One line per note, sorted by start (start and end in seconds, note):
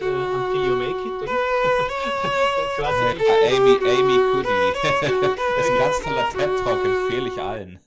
0.01 1.26 F#4
1.26 1.88 B4
1.88 2.83 C#5
2.84 3.15 B4
3.19 3.50 A4
3.50 3.80 G4
3.80 4.44 F#4
4.44 4.73 B4
4.73 5.05 C#5
5.06 5.37 F#4
5.37 6.00 B4
6.03 6.34 A#4
6.34 7.57 F#4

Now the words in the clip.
uh, until you make it, oder? Quasi ja, ich, Amy, Amy Cuddy. das ist ein genau. ganz toller TED-Talk, empfehle ich allen.